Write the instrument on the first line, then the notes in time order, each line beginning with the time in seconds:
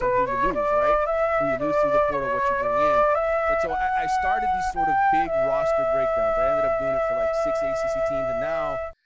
flute
0.00 B4
0.26 C#5
0.54 D5
1.06 E5
1.59 D5
2.11 C#5
2.62 D5
3.14 E5
3.67 F#5
4.75 G5
5.25 E5